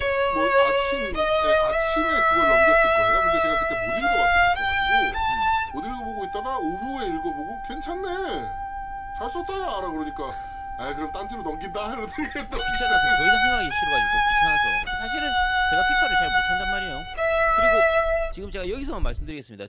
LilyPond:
\new Staff \with { instrumentName = "violin" } { \time 4/4 \tempo 4 = 105 cis''2 dis''4 e''4~ | e''2. f''4 | g''4 a''4 g''2~ | g''1~ |
g''1~ | g''2 fis''2 | gis''2 fis''2~ | fis''2 e''2 | }